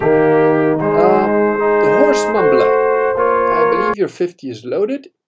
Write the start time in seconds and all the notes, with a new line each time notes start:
0.00 D#3 A#3 D#4 G4
0.80 G#3 C5
1.59 D#4 G#4
2.35 A3 F#4 C5
3.14 A#3 F4 C#5
3.56 A#4
3.74 G#4